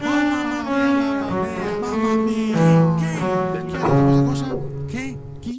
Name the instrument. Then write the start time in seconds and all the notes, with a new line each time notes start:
double bass
0.00 D4
0.64 C#4
1.29 F#3
1.61 G#3
1.91 A3
2.54 E3
3.19 F#3
3.87 C#3